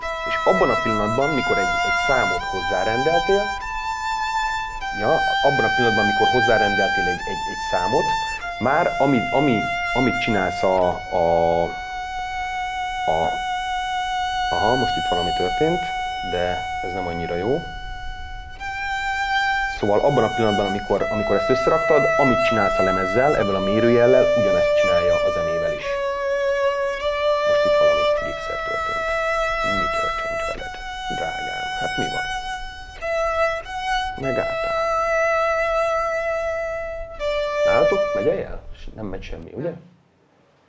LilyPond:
\new Staff \with { instrumentName = "violin" } { \time 4/4 \tempo 4 = 50 e''4 f''4 g''4 a''4 | g''2 a''4 f''4~ | f''4 fis''2.~ | fis''2.~ fis''8 g''8~ |
g''8 fis''4 e''2 d''8~ | d''4. cis''4 d''4 e''8~ | e''4. fis''2 e''8 | fis''8 e''2~ e''8 d''4 | }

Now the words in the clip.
És abban a pillanatban, mikor egy, egy számot hozzárendeltél, ja, abban a pillanatban, amikor hozzárendeltél egy, egy, egy számot, már ami, ami, amit csinálsz a, a, a, aha, most itt valami történt, de ez nem annyira jó. Szóval abban a pillanatban, amikor, amikor ezt összeraktad, amit csinálsz a lemezzel, ebből a mérőjellel, ugyanezt csinálja a zenével is. Most itt valami gigszer történt. Mi történt veled? Drágám, hát mi van? Megálltál. Nálatok megy a jel? Nem megy semmi, ugye?